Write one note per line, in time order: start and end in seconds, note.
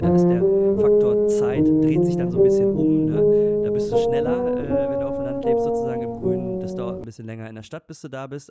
0.01 0.39 F3
0.39 0.76 G3
0.76 1.54 G#3
1.55 1.94 D#3
1.94 2.33 F3
2.36 2.74 G3
2.74 3.12 D#3
3.12 3.90 G#3
3.91 4.24 A#3
4.24 4.63 B3
4.69 5.43 C#4
5.43 6.21 A#3
6.23 7.01 F#3